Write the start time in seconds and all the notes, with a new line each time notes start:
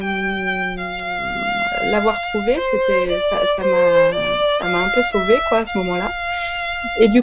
0.00 G5
0.76 F5
2.56 C5
3.08 D5
3.61 C5
4.12 D5
4.62 F5
5.12 E5
5.66 F5